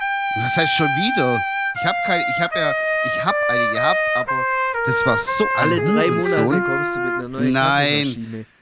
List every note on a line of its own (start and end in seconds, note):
0.00 1.75 G5
1.75 2.50 F5
2.51 3.26 D#5
3.26 3.74 D5
3.74 4.24 D#5
4.27 4.74 C5
4.74 5.24 A#4
5.26 5.76 C5
5.76 6.24 G#4
6.24 6.49 G4
6.50 7.25 F4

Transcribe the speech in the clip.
Was heißt schon wieder? Ich habe keine, ich habe ja, ich habe eine gehabt, aber das war so ein Alle drei Monate kommst du mit einer neuen Nein. Kaffeemaschine.